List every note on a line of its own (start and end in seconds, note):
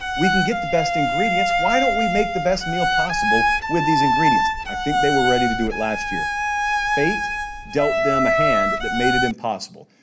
0.00 0.50 F#5
0.50 2.57 F5
2.60 3.09 F#5
3.09 3.61 G#5
3.62 4.65 A5
4.65 5.68 F#5
5.70 7.77 G#5
7.77 8.80 E5
8.80 9.31 F#5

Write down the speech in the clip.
We can get the best ingredients. Why don't we make the best meal possible with these ingredients? I think they were ready to do it last year. Fate dealt them a hand that made it impossible.